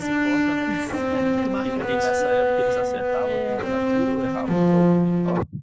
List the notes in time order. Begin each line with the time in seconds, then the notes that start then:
0.00 D4
0.92 C4
1.82 B3
3.61 C4
4.48 F3